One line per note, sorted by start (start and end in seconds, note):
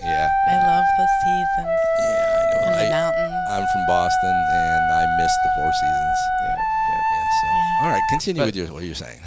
0.00 1.63 G5
1.63 3.28 E5
3.28 6.55 F#5
6.55 8.20 A5